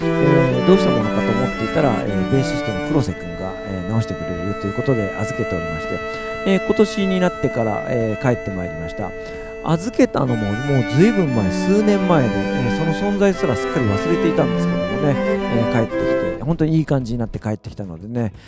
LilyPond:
<<
  \new Staff \with { instrumentName = "violin" } { \time 4/4 \tempo 4 = 117 b'4 d''4 e''2 | fis''2 e''2~ | e''1~ | e''1~ |
e''1 | fis''2 a''4 g''4~ | g''2 e''2 | d''4. c''8 d''4 c''4 | }
  \new Staff \with { instrumentName = "violin" } { \time 4/4 g'4 a'4 b'4 a'4~ | a'1~ | a'1~ | a'1~ |
a'1~ | a'2. b'4~ | b'2 g'4 a'4~ | a'4 g'2. | }
  \new Staff \with { instrumentName = "viola" } { \time 4/4 e'4 d'2 cis'4 | d'2 cis'2~ | cis'1~ | cis'1~ |
cis'1 | d'1~ | d'2 c'2~ | c'4. b16 a16 b4 e'4 | }
  \new Staff \with { instrumentName = "cello" } { \time 4/4 e4 fis4 g4 a8 g8 | fis8 e8 d4 a2~ | a1~ | a1~ |
a1 | d'2 fis4 g4~ | g2 c'8 b8 a8 g8 | f4 g2 c4 | }
>>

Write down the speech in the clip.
えー、どうしたものかと思っていたら、えー、ベーシストの黒瀬くんが、え直してくれるということで預けておりまして、え今年になってから、え帰ってまいりました。預けたのももうずいぶん前数年前で、えその存在すらすっかり忘れていたんですけどもね、え帰ってきて本当にいい感じになって帰ってきたのでね、